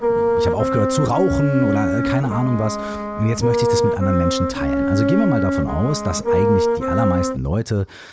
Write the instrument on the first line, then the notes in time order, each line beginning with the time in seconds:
bassoon
0.00 A#3
0.57 C4
1.10 C#4
2.29 G#3
3.40 A#3
3.98 C4
4.54 C#4
5.66 G#3
6.24 A#3
6.79 C4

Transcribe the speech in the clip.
ich habe aufgehört zu rauchen oder äh, keine Ahnung was. Und jetzt möchte ich das mit anderen Menschen teilen. Also gehen wir mal davon aus, dass eigentlich die allermeisten Leute,